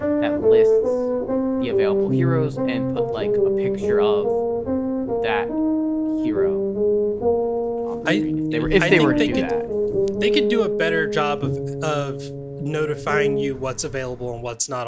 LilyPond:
\new Staff \with { instrumentName = "tuba" } { \time 4/4 \tempo 4 = 142 d'4 a4 b4 c'4 | g4 c4 c'4 ais8 gis8 | g4 gis4 ais4 c'4 | ais4 dis'2 g4 |
gis4 ais2 dis4~ | dis4 dis'8 d'8 c'8 ais8 gis8 g8 | gis2. cis4~ | cis2. gis4 | }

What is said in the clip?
that lists the available heroes and put like a picture of that hero on the I- screen. If they were, if I they were to they do could- that, they could do a better job of of notifying you what's available and what's not